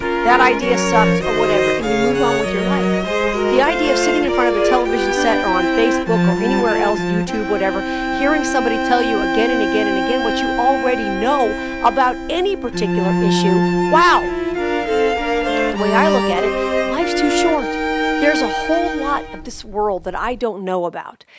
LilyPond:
<<
  \new Staff \with { instrumentName = "violin" } { \time 4/4 \tempo 4 = 99 ais'4 cis''4 dis''4 f''8 fis''8 | dis''2 f''4 d''4 | g''2 a''2 | g''1~ |
g''1~ | g''4 a''2. | f''2 ais''4 dis''4 | f''4 g''2. | }
  \new Staff \with { instrumentName = "violin" } { \time 4/4 f'4 ais'4 c''4 cis''4~ | cis''4 c''8 ais'8 c''4 ais'8 gis'8 | g'4 c''2.~ | c''1~ |
c''1~ | c''1 | ais'8 a'8 ais'8 c''8 d''4 c''4 | ais'1 | }
  \new Staff \with { instrumentName = "viola" } { \time 4/4 cis'2 fis'4 gis'4 | ais'4 gis'8 fis'8 f'2~ | f'8 d'8 e'4 f'2 | e'1~ |
e'1~ | e'4 f'2.~ | f'8 dis'8 d'4 g'2 | f'4 dis'2. | }
  \new Staff \with { instrumentName = "cello" } { \time 4/4 ais8 gis8 fis8 f8 dis4 cis4 | fis4 gis4 a4 ais4 | b4 c'4 f8 g8 a8 f8 | c'1~ |
c'1~ | c'4 f2 f'8 e'8 | d'8 c'8 ais8 a8 g4 c'4 | d'4 dis'2. | }
>>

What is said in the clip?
That idea sucks or whatever, and you move on with your life. The idea of sitting in front of a television set or on Facebook or anywhere else, YouTube, whatever, hearing somebody tell you again and again and again what you already know about any particular issue, wow. The way I look at it, life's too short. There's a whole lot of this world that I don't know about.